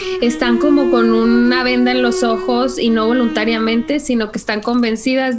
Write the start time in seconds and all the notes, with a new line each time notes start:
0.00 F#4
0.22 D#4
0.41 F4
1.22 F#4
1.44 F4
1.64 F#4
2.85 D#4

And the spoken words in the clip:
están como con una venda en los ojos y no voluntariamente, sino que están convencidas